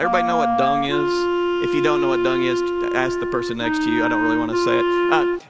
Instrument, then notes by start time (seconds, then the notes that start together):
clarinet
0.02 A#3
0.88 F4
3.60 D#4
4.49 F4